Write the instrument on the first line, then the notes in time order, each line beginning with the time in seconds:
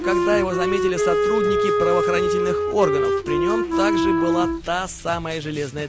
clarinet
0.00 F4
0.47 F#4
0.93 G#4
2.75 G4
3.24 F4
3.67 E4